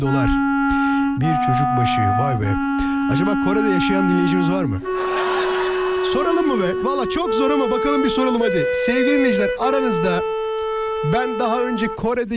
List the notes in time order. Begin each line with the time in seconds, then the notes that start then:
0.00 C#4
1.19 B3
2.40 C#4
4.81 F#4
7.22 A4
8.38 B4
9.59 A4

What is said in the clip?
dolar. Bir çocuk başı vay be. Acaba Kore'de yaşayan dinleyicimiz var mı? Soralım mı be? Valla çok zor ama bakalım bir soralım hadi. Sevgili dinleyiciler aranızda ben daha önce Kore'de